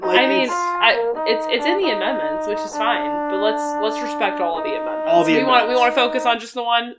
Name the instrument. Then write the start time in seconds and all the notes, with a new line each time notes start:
trombone
0.03 D#4
0.48 F4
0.92 A#3
1.14 D#4
1.57 D4
1.83 D#4
2.71 D4
4.56 D#4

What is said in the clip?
Like I mean, it's- I, it's it's in the amendments, which is fine. But let's let's respect all the amendments. All the we want we want to focus on just the one.